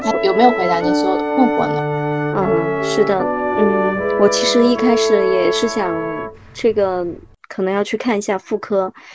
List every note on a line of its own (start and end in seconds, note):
0.00 0.79 C#4
0.00 0.79 E4
0.00 2.77 A4
0.00 0.80 E5
0.79 2.37 D4
0.79 1.59 D4
0.79 2.38 F#5
1.59 2.37 D3
2.38 3.17 A3
2.38 3.17 C#4
2.38 3.18 E5
2.77 3.17 G4
3.17 3.55 B3
3.17 3.96 D4
3.17 3.97 F#4
3.17 4.74 D5
3.55 3.94 A3
3.97 4.75 G#3
3.97 6.34 E4
3.97 4.75 B4
4.74 6.33 A3
4.74 6.35 A4
4.74 6.32 C#5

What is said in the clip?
他有没有回答您所有的困惑呢？嗯，是的，嗯，我其实一开始也是想。这个可能要去看一下妇科，